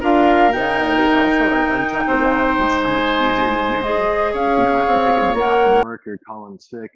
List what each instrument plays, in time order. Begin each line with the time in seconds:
0.00 bassoon D4, clarinet F4, oboe A#4, flute F5
0.52 clarinet D#4, bassoon D#4, flute G5
2.06 bassoon C4, oboe C5
2.58 bassoon G#3
2.82 flute G#5
3.82 clarinet G#4, flute D#5
4.32 bassoon C#4, oboe C#5, flute F5
4.87 bassoon C4
5.33 bassoon A#3, clarinet A#4, flute F#5